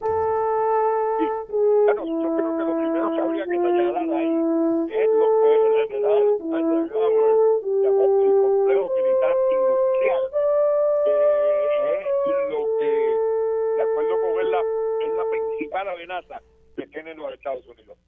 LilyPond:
\new Staff \with { instrumentName = "horn" } { \time 4/4 \tempo 4 = 122 a'2. gis'4 | e'2. f'4 | e'2 a'2 | gis'4 e'4 a'4. g'8~ |
g'2 c''2~ | c''4 d''2.~ | d''8 cis''4 a'2~ a'8~ | a'1 | }